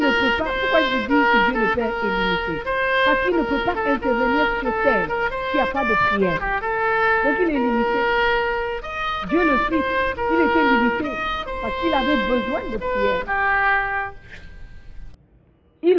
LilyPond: \new Staff \with { instrumentName = "oboe" } { \time 4/4 \tempo 4 = 136 ais'4 c''4. ais'4 a'8 | ais'2 c''4. ais'8~ | ais'8 a'8 ais'4. a'4 ais'8 | c''4 d''4 c''8 g'8 a'4~ |
a'4 ais'2. | dis''4 d''4 c''4 ais'4~ | ais'4 dis''4 c''2~ | c''4 b'4 g'2 | }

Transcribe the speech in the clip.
ne peut pas. Pourquoi je dis que Dieu le Père est limité? Parce qu'il ne peut pas intervenir sur terre s'il n'y a pas de prière. Donc il est limité. Dieu le Fils, il était limité parce qu'il avait besoin de prière. Il